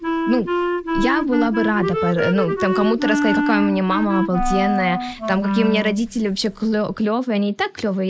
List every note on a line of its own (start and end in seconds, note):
0.00 0.43 E4
0.44 0.83 F4
0.83 1.26 E4
1.28 1.49 D4
1.50 1.72 E4
1.73 1.81 F4
1.81 1.92 G4
1.92 2.13 A4
2.15 2.35 A#4
2.35 2.45 A4
2.46 2.55 G4
2.55 2.96 F#4
2.96 3.82 D4
3.87 4.06 D#4
4.06 4.28 E4
4.30 5.15 B3
5.18 5.37 A3
5.37 6.01 G3